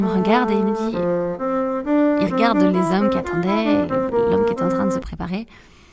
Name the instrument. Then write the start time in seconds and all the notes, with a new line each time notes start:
bassoon
0.00 A3
0.92 F3
1.38 C4
1.84 D4
2.29 C4
2.52 D4
2.73 E4
2.99 C4
3.23 F4
3.45 E4
3.63 D4
3.89 C4
4.10 A#3
4.55 C4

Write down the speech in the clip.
me regarde et il me dit, il regarde les hommes qui attendaient, l'homme qui était en train de se préparer.